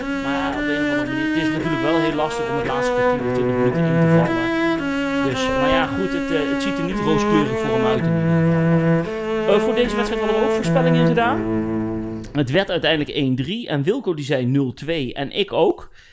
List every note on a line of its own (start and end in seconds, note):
0.00 0.53 C#4
0.53 1.06 D4
1.06 1.59 D#4
1.63 2.12 E4
2.12 2.65 A#3
2.68 3.19 B3
3.19 3.72 B2
3.72 4.26 E3
4.26 4.79 E4
4.79 5.32 C#4
5.32 5.84 C4
5.84 6.90 C#4
6.92 7.45 G#3
7.46 7.99 A3
8.00 9.04 E3
9.04 9.84 A3
9.86 10.09 G#3
10.09 10.62 A3
10.63 11.16 E3
11.17 12.24 A2